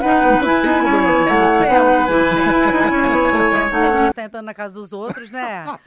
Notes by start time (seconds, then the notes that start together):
0.00 D#4 B4 F#5
0.22 B3
0.42 E4 G#5
0.64 D#4
0.83 C#4 C#5
1.05 B3
1.27 A3 F#5
1.67 B3 D#4 B4
2.06 E3 E4 G#5
2.50 E4
2.71 D#4
2.90 C#4 C#5
3.11 B3
3.32 A3
3.51 G#3
3.70 A3 D#4 F#5
3.91 C#4